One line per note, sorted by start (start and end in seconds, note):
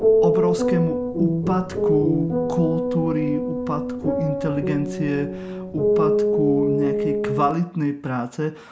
0.00 0.58 A3
0.58 1.14 B3
1.14 1.43 E3
1.45 1.74 F#3
1.75 2.01 G#3
2.01 2.29 E3
2.29 4.02 B3
4.04 4.60 C#4
4.60 5.76 F#3
5.77 7.50 G#3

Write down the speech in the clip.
obrovskému úpadku kultúry, úpadku inteligencie, úpadku nejakej kvalitnej práce,